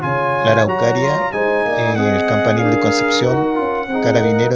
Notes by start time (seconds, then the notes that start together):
0.00 C#3 F4 C#5 G#5
0.65 F#3 F#4 A#5
1.01 F4
1.32 G#3 D#4 C5 G#5
1.65 A#3 D5
1.95 C4 G#4 D#5 F#5
2.58 D4 A#4 F5
3.23 D#4 F#4 F#5
3.54 C#4 F4
3.87 C4 G#4
3.93 D#4
4.21 A#3 A#4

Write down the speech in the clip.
La Araucaria, eh, el Campanil de Concepción, Carabinero